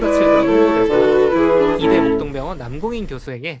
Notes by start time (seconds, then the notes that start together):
0.00 G#3 E4 B4 D5
0.41 A3 A4 C#5
0.87 D3 F#4 B4
1.31 E3 E4 G#4
1.59 D4
1.78 A2 C#4 E4 A4